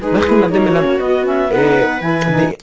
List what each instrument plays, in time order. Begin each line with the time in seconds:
0.00 cello G#3, saxophone D#4, viola G#4, clarinet B4
0.24 saxophone E4
0.48 cello A#3, saxophone D#4, viola F#4, clarinet C#5
0.76 saxophone C#4
0.99 saxophone B3, cello B3, clarinet D#5
1.23 saxophone C#4, clarinet E5
1.51 saxophone D#4, viola B4, clarinet F#5
2.00 cello E3, saxophone E4, clarinet G#5
2.29 saxophone D#4